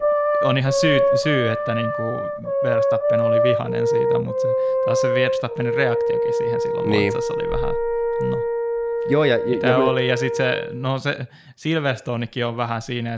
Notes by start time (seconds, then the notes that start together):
0.00 D5
0.64 C#5
1.22 D5
2.44 C#5
3.00 D5
3.64 A#4
4.25 C5
5.47 A#4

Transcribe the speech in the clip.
on ihan syy, syy että niin kuin Verstappen oli vihanen siitä, mutta se, taas se Verstappenin reaktiokin siihen silloin niin. Montsassa oli vähän, no. Joo, ja, ja, ja, oli, ja sitten se, no se Silverstonekin on vähän siinä ja